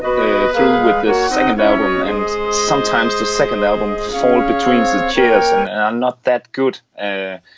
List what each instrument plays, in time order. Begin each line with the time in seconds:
0.00 bassoon B3, clarinet F#4, oboe B4, flute D#5
0.52 bassoon A#3, clarinet G#4, flute F5
0.77 bassoon G#3
1.04 bassoon A#3, clarinet F#4, oboe C#5, flute F#5
1.29 bassoon C4, clarinet D#4, oboe D#5
1.55 bassoon C#4, clarinet E4, oboe C#5, flute E5
1.79 clarinet F#4, flute D#5
2.03 bassoon G#3, clarinet G#4, oboe C5
4.11 bassoon C#4, oboe C#5, flute F5
4.63 bassoon C4
5.14 bassoon A#3, clarinet A#4, flute G5